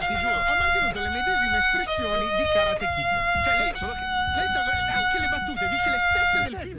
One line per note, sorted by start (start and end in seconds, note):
0.00 0.92 F5
0.95 1.86 F#5
1.86 2.79 D#5
2.80 3.72 F5
3.74 5.56 F#5
5.56 6.48 F5